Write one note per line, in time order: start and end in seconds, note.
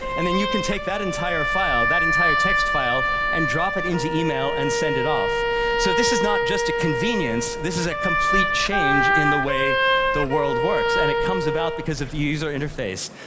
0.00 0.76 C5
0.76 3.92 D5
3.92 7.87 A#4
7.89 8.68 D5
8.70 9.47 G4
9.47 10.26 C5
10.28 11.86 A#4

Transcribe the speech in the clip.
And then you can take that entire file, that entire text file, and drop it into email and send it off. So this is not just a convenience, this is a complete change in the way the world works. And it comes about because of the user interface.